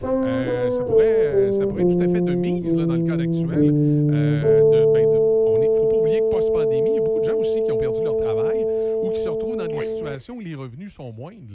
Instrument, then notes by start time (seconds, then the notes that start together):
tuba
0.02 C4
0.47 B3
0.88 A3
1.31 G3
1.78 F3
2.62 E3
3.53 D3
4.42 A3